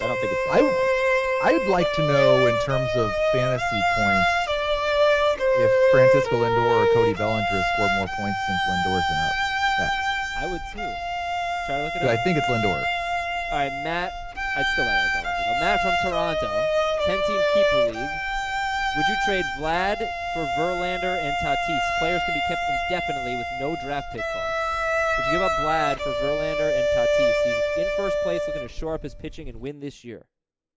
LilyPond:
\new Staff \with { instrumentName = "violin" } { \time 4/4 \tempo 4 = 67 c''2 d''4 dis''4 | f''4 d''4 c''4 ais'4 | f''4 g''2. | f''1 |
g''4 f''4 dis''4 d''4 | g''2 f''2~ | f''2. e''4~ | e''4 d''2. | }